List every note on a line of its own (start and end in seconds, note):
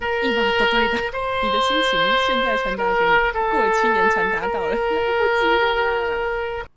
0.01 1.12 A#4
1.12 2.77 C5
2.77 3.33 A#4
3.33 4.41 A4
4.41 6.64 A#4